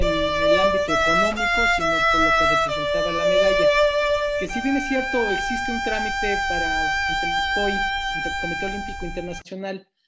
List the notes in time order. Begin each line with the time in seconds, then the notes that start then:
0.01 D5
0.88 E5
1.36 F5
1.80 E5
2.68 D5
4.48 G5